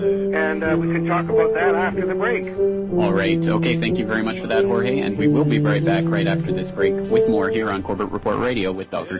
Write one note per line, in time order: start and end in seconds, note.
0.00 0.65 G3
0.65 1.28 E3
1.28 1.59 A3
1.59 1.91 G3
1.94 2.56 F#3
2.56 2.88 G3
2.91 3.21 F3
3.21 3.86 E3
3.89 4.51 F#3
4.51 5.16 G3
5.17 5.80 D3
5.80 6.45 E3
6.48 6.77 F#3
6.77 7.09 G3
7.09 7.73 A3